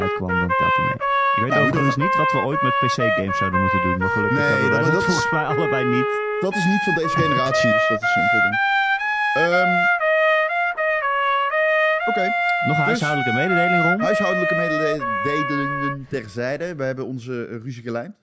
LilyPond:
\new Staff \with { instrumentName = "trumpet" } { \time 4/4 \tempo 4 = 120 gis'8 ais'8 c''4 cis''4 dis''8 cis''8 | c''4 cis''4 dis''8 cis''8 c''4 | ais'2. gis'4~ | gis'4 gis''4 cis''4 dis''4 |
f''4 g''4 gis''4 f''4 | dis''4 f''8 dis''8 cis''4 dis''4 | f''2 fis''4 f''4 | dis''2 cis''2 | }